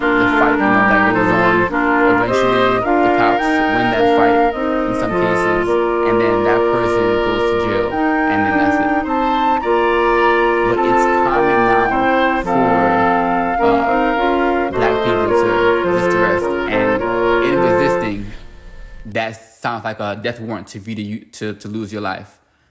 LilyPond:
<<
  \new Staff \with { instrumentName = "flute" } { \time 4/4 \tempo 4 = 106 ais'2 c''4 ais'4 | dis''4 f''4 g''4 f''4 | dis''2 d''2~ | d''2 g''2 |
a''4 ais''2 a''4 | g''2 f''2~ | f''2 dis''4 cis''4 | c''4 ais'8 c''8 cis''4 c''4 | }
  \new Staff \with { instrumentName = "oboe" } { \time 4/4 f'4 g'4 a'4 f'4 | c''4 ais'2.~ | ais'4 a'4 ais'2~ | ais'1 |
c''4 d''2 a'4 | d''4 c''4 a'2 | ais'2 c''4 ais'4 | a'4 ais'8 a'8 ais'4 a'4 | }
  \new Staff \with { instrumentName = "clarinet" } { \time 4/4 d'4. dis'4 f'8 d'4 | g'4 f'4 dis'4 d'4 | dis'4 f'2.~ | f'2 dis'2~ |
dis'4 f'2.~ | f'4 e'4 c'2 | cis'8 dis'8 f'4 fis'8 f'4.~ | f'4. dis'8 f'2 | }
  \new Staff \with { instrumentName = "bassoon" } { \time 4/4 ais8 a8 g4 f4 ais4 | c'4 d'4 dis'4 ais4 | c'4 f4 ais2~ | ais2 dis'4 d'4 |
c'4 ais2 c'4 | ais4 c'4 f2 | ais8 c'8 cis'4 a4 ais4 | f4 cis8 c8 ais,4 f4 | }
>>